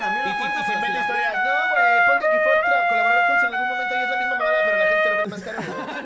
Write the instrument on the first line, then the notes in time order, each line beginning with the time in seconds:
trumpet
0.00 G#5
1.33 F#5
1.75 F5
2.21 D#5
2.62 F5
3.51 F#5
4.40 D#5